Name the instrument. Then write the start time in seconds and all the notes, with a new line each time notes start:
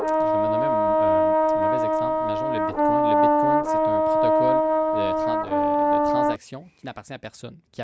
trombone
0.00 D#4
2.76 D4
3.64 D#4
5.46 D4